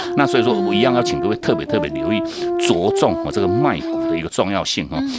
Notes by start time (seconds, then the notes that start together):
0.00 F4
1.41 E4
1.67 D4
1.87 E4
2.35 F4
2.83 G4
3.06 E4
3.30 F4
3.78 E4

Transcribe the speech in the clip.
那所以说我一样要请各位特别特别留意，着重哦这个卖股的一个重要性哈。